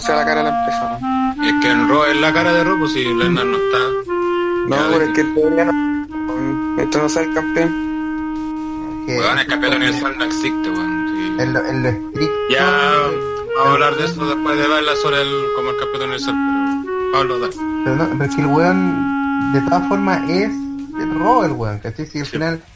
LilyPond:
\new Staff \with { instrumentName = "clarinet" } { \time 4/4 \tempo 4 = 89 ais4. c'8 d'4 dis'4~ | dis'8 f'8 g'4 f'4 dis'4 | d'4 dis'2.~ | dis'2 d'4 dis'4~ |
dis'2 gis'2 | ais'4 dis'4 gis'2 | cis'4 fis'4 dis'4 cis'4~ | cis'2. dis'4 | }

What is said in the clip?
sea la cara de la empresa. man. Es que en Raw es la cara de Raw, pues si Lesnar no está. No, pero es que todavía no, mientras no sea el campeón. Que- Weón, el campeón universal no existe, weón. sí. en, lo, en lo estricto. Ya de- vamos a hablar de eso después de verla sobre el como el campeón universal, pero Pablo, dale. Pero, no, pero es que el weón, de todas formas, es Raw el weón, ¿cachai? Si al Sí. final